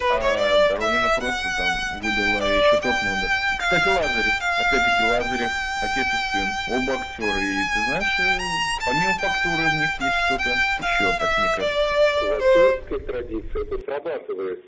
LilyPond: \new Staff \with { instrumentName = "violin" } { \time 4/4 \tempo 4 = 150 b'8 cis''8 d''4 e''4 fis''4~ | fis''4 g''4 d''4 g''4~ | g''4 f''4 g''4 f''4~ | f''4 g''2.~ |
g''2 gis''2 | g''4 ais''4 a''4 g''4~ | g''4 f''4 g''4 f''4 | e''4 d''2 c''4 | }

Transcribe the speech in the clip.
А Доронина просто там выдала еще тот номер. Кстати, Лазарев. Опять-таки Лазарев, отец и сын. Оба актеры. И ты знаешь, э, помимо фактуры в них есть что-то еще, так мне кажется. В актерской традиции это срабатывает.